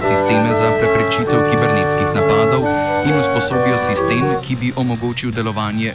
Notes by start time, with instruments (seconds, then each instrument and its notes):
0.00 tuba G3, trombone D4, horn B4, trumpet E5
0.24 trumpet F#5
0.33 trumpet G5
0.46 tuba A3, horn A4, trumpet E5
0.80 trombone C#4
1.25 tuba D3, trombone F#4, trumpet D5
2.15 tuba A3, trombone C#4, trumpet E5
2.60 trombone D4, tuba D4, trumpet F#5
2.86 horn B4
3.06 tuba A#3, trombone C#4, horn C#5
3.49 tuba B3, trombone F#4, horn B4, trumpet D5
3.95 tuba E3, trombone G4, trumpet C#5
4.20 tuba F#3, trombone F#4, horn A#4